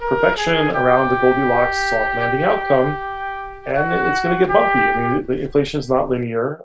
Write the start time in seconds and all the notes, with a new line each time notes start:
0.00 A#4
0.37 G#4
0.73 G4
3.74 F#4
4.48 G4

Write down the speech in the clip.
perfection around the Goldilocks soft landing outcome, and it's going to get bumpy. I mean, the, the inflation is not linear,